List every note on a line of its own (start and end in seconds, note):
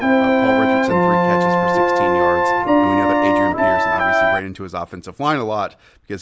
0.00 0.88 C4
0.00 0.89 E4
0.00 2.65 C5
0.00 0.88 G5
0.88 1.74 F3
0.88 3.51 F4
0.88 2.66 A5
1.74 2.62 F4
2.65 3.54 D4
2.65 3.52 D5
2.65 3.55 A#5
3.51 4.40 C#4
3.51 4.40 E4
3.51 4.40 E5
3.51 3.99 A5
3.99 4.40 G5